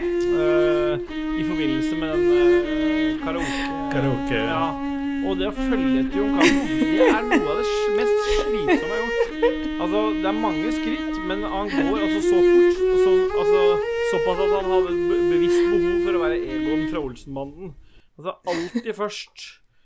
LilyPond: \new Staff \with { instrumentName = "viola" } { \time 4/4 \tempo 4 = 113 f'2 dis'2 | f'4 dis'4 cis'2~ | cis'2~ cis'8 c'4 cis'8~ | cis'8 dis'4 gis'2~ gis'8~ |
gis'8 ais'4 dis'2~ dis'8~ | dis'2 cis'8 dis'8 f'4 | fis'4 gis'4 ais'4 gis'8 fis'8 | f'2. dis'4 | }